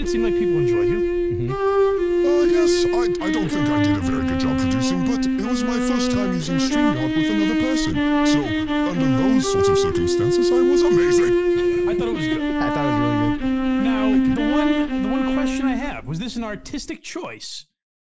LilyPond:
\new Staff \with { instrumentName = "viola" } { \time 4/4 \tempo 4 = 121 f'2. g'4 | f'2~ f'8 dis'8 d'4 | c'2. b4~ | b4 c'8 d'8 dis'2 |
d'4 dis'8 d'8 c'4 g'4 | f'1~ | f'8 dis'8 d'2 c'4~ | c'4 d'4 c'2 | }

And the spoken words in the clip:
It seemed like people enjoyed you. Mm-hmm. Uh, yes, I, I don't think I did a very good job producing, but it was my first time using StreamYard with another person. So, under those sorts of circumstances, I was amazing. I thought it was good. I thought it was really good. Now, the one the one question I have was this an artistic choice